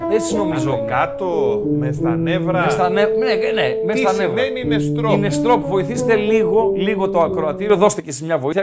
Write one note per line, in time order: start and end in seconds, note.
0.00 0.32 E4
0.34 0.66 D#4
0.66 1.30 C#4
1.30 1.62 G#3
1.62 1.95 D3
1.99 2.63 E3
2.63 4.60 A3
4.63 5.28 D3
5.28 5.60 D4
5.60 5.93 C#4
5.96 6.25 B3
6.25 6.58 A3
6.59 7.25 G3
7.26 7.91 F#3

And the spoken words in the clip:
Έτσι νομίζω Άνω είναι. κάτω, με στα νεύρα. Με στα νεύρα. Ναι, ναι, με Τι στα νεύρα. σημαίνει είναι strop. Είναι στροπ. Βοηθήστε λίγο, λίγο το ακροατήριο. Δώστε και εσείς μια βοήθεια.